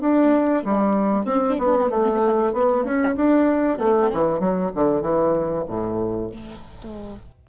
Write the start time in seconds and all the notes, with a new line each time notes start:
0.00 D4
0.64 G3
1.24 C4
1.58 B3
1.89 A3
2.52 B3
2.84 C#4
3.16 D4
3.78 A3
4.13 E3
4.39 F#3
4.74 D3
5.01 E3
5.67 A2